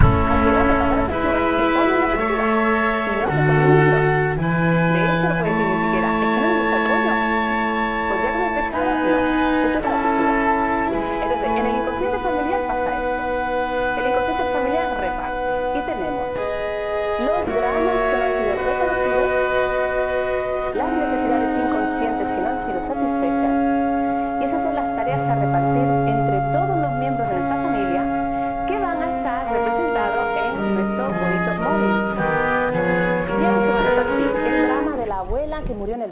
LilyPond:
<<
  \new Staff \with { instrumentName = "flute" } { \time 4/4 \tempo 4 = 55 a'4 e''2 fis''4 | gis''4 a''2. | gis''4 a''4 gis''4 fis''4~ | fis''2. dis''4 |
e''4 dis''2 fis''4~ | fis''4 f''2.~ | f''1 | dis''2 cis''4 b'4 | }
  \new Staff \with { instrumentName = "oboe" } { \time 4/4 e'4 b'4 cis''4 a'4 | b'4 cis''2. | b'4 a'4 b'2~ | b'1 |
cis''4 b'2 gis'4~ | gis'1~ | gis'2. ais'4~ | ais'8 gis'8 ais'8 g'8 gis'8 ais'4 gis'8 | }
  \new Staff \with { instrumentName = "cello" } { \time 4/4 cis'4 e'4 a'4 fis'4 | e'1 | dis'4 e'2 dis'4~ | dis'2. gis'4 |
fis'2. dis'4~ | dis'4 cis'2.~ | cis'1~ | cis'4. b4 ais8 b16 cis'16 dis'8 | }
  \new Staff \with { instrumentName = "double bass" } { \time 4/4 a4 gis4 a4 d4 | e4 a2. | b4 cis'4 gis8 a8 b4~ | b1 |
ais4 b2 c'4~ | c'4 cis'2 cis4~ | cis4 cis'4. c'8 ais8 gis8 | g8 f8 g8 dis8 f8 g8 gis4 | }
>>